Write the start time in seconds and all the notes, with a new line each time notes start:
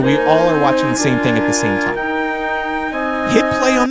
0.00 A#3 D#4 C5 G#5
0.49 C4
0.96 D4 F4 A#4
1.94 D#4 G5
2.91 C4 D#5 G#5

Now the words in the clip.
we all are watching the same thing at the same time hit play on